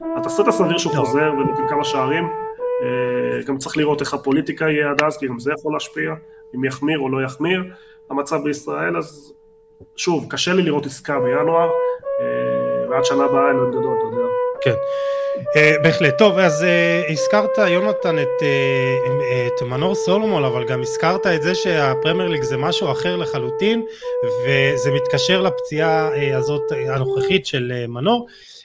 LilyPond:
\new Staff \with { instrumentName = "horn" } { \time 4/4 \tempo 4 = 70 e'4 a'2 b'4 | a'1~ | a'1~ | a'4 b'4 cis''4 b'4 |
a'8 b'8 cis''4 d''2 | c''4 b'2 a'4~ | a'1 | b'2 a'4. g'8 | }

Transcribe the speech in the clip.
התסריט הסביר שהוא לא. חוזר ונותן כמה שערים, אה, גם צריך לראות איך הפוליטיקה יהיה עד אז, כי גם זה יכול להשפיע, אם יחמיר או לא יחמיר המצב בישראל, אז שוב, קשה לי לראות עסקה בינואר, אה, ועד שנה הבאה אלוהים גדול, אתה יודע. כן. Uh, בהחלט. טוב, אז uh, הזכרת, יונתן, את, uh, את מנור סולומון, אבל גם הזכרת את זה שהפרמייר ליג זה משהו אחר לחלוטין, וזה מתקשר לפציעה הזאת הנוכחית של מנור.